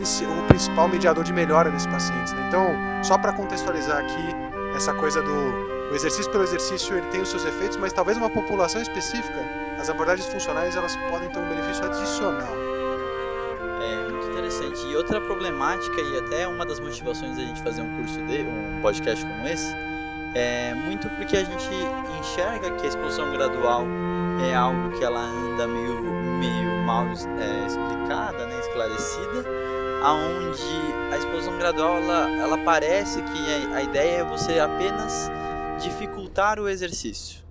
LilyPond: <<
  \new Staff \with { instrumentName = "oboe" } { \time 4/4 \tempo 4 = 53 c''4 d''2 c''4 | d''4 dis''4 f''4 g''4~ | g''4 gis''4 g''8 f''8 dis''4 | f''8 dis''8 d''2 g''4~ |
g''1 | f''4 dis''4 cis''4 c''4 | ais'4 f''4 e''4 f''4 | g''4 f''4 dis''2 | }
  \new Staff \with { instrumentName = "flute" } { \time 4/4 dis'4 gis'4 g'2 | b'4 c''4 ais'2~ | ais'4 c''4 d''4 c''4~ | c''4 ais'2.~ |
ais'2. c''4~ | c''4 a'4 ais'4 a'4 | f'4 cis''4 c''4 ais'4~ | ais'4. gis'8 g'2 | }
  \new Staff \with { instrumentName = "clarinet" } { \time 4/4 c'2~ c'8 b8 dis'4 | g'2 f'4 dis'4~ | dis'2 d'4 g'4 | f'2. dis'4~ |
dis'1 | f'1 | cis'4 ais'8 gis'8 g'4 f'4 | dis'4 d'4 ais2 | }
  \new Staff \with { instrumentName = "cello" } { \time 4/4 gis8 g8 f4 g4 c4 | g4 c'4 d'4 dis'4 | d'4 c'4 b4 c'8 ais8 | a4 ais4 ais,4 dis4~ |
dis2 dis'8 d'8 c'8 ais8 | a4 f4 ais4 f4 | ais,4 ais4 c'4 d'4 | dis'4 ais4 dis2 | }
>>